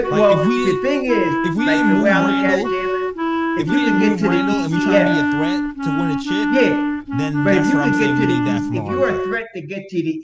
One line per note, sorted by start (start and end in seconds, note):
0.02 1.06 F#4
1.06 1.56 E4
1.56 2.05 D4
2.05 2.57 C#4
2.61 3.13 F#4
3.14 3.64 E4
3.64 4.16 D4
4.17 4.69 C#4
4.69 5.73 D4
5.74 6.23 C#4
6.23 7.02 D4
7.07 7.31 C#4
7.31 8.84 D4
8.84 9.37 F#4